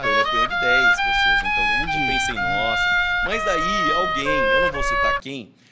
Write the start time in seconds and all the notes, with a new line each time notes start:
0.02 C#5
0.24 D#5
0.50 F5
0.97 G5
1.43 G#5
1.86 G5
2.35 F5
3.30 D#5
4.25 C5
4.72 C#5